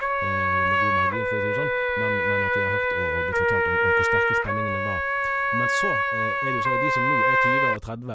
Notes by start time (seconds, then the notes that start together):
0.00 C#5
1.11 B4
3.32 A#4
4.46 C#5
6.64 C5